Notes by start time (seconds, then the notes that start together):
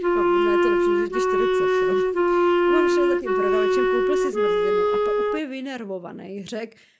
0.00 F4
1.10 F#4
2.13 F4
3.23 F#4
4.32 G#4